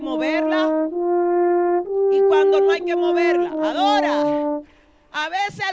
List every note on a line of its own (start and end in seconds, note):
0.00 0.90 D#4
0.90 1.84 F4
1.85 2.79 G4
2.80 3.49 F4
3.49 3.71 D#4
3.71 4.64 D4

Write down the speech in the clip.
moverla y cuando no hay que moverla. Adora. A veces a